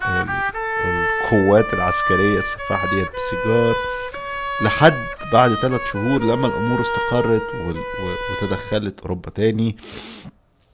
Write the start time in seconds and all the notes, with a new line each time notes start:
0.00 F#4
0.26 G4
0.53 A4
1.56 D5
2.57 C#5
3.13 B4
4.12 C#5
5.18 D#5
5.69 C#5
5.93 B4
6.19 A#4
7.74 B4